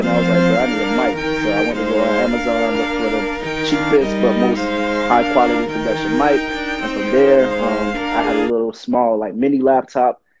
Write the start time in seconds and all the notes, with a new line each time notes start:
0.00 F3 C4 C5 F5
0.58 A#3 D4 A#4
1.13 D#3 D#4 G5
1.72 G#3 C5 F5
2.29 A#3 D4 A#4
3.39 D#3 D#4 G5
3.69 D4 F5
3.99 G3 D#4 D#5
4.55 G#3 C5 F5
5.09 A#3 D4 A#4
5.66 D#3 D#4 G5
6.23 D#4
6.53 D4
6.79 C4 C5
7.09 A#3
7.38 G#3 F5
7.94 A#3 D4 A#4
8.23 G#4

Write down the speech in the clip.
And I was like, bro, I need a mic. So I went to go on Amazon, look for the cheapest but most high quality production mic. And from there, um, I had a little small, like mini laptop.